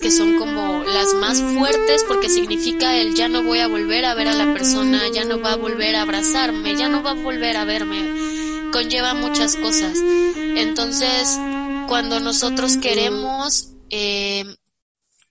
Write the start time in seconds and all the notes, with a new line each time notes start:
0.02 E4
0.43 D4
0.84 G4
1.25 C4
1.66 A4
2.06 G4
2.25 F4
2.48 E4
4.16 D4
4.57 C4
5.00 A#3
5.80 D#4
6.64 D4
7.03 D#4
9.10 D4
9.52 D#4
9.92 F4
10.34 D#4
10.75 C#4
12.39 C4
12.84 G#3